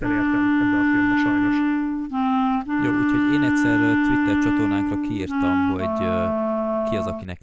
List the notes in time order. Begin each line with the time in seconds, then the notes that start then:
0.01 D4
2.10 C4
2.66 D4
5.27 C#4
5.77 A3